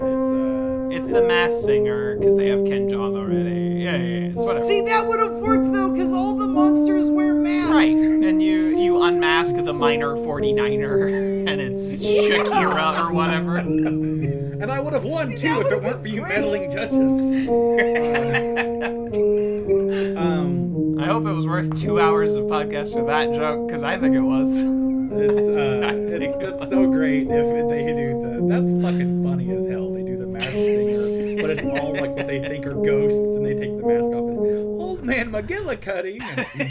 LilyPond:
\new Staff \with { instrumentName = "tuba" } { \time 4/4 \tempo 4 = 55 c'4 ais8 gis8 g4 f4 | ais4 c'4 d'4 dis'4 | f'4 ais8 gis8 g4 gis8 fis8 | f8 dis8 cis2 cis'8 c'8 |
ais4. gis8 g8 f8 dis4 | gis4 ais4 c'4 gis4 | cis'8 c'8 ais4 f4 fis4 | gis4 cis'4 gis4 ais8 gis8 | }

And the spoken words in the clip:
it's uh, It's the and- Masked Singer because they have Ken Jeong already. Yeah, yeah, yeah. It's whatever. See, that would have worked though, because all the monsters wear masks. Right, and you you unmask the Miner 49er, and it's Shakira or whatever. and I would have won that too if it weren't for been you great. meddling judges. Uh, um, I hope it was worth two hours of podcast for that joke because I think it was. It's uh, think it's it that's so great if they do the that's fucking funny as hell. They do the masked singer, but it's all like what they think are ghosts, and they take the mask off. It's old man McGillicuddy.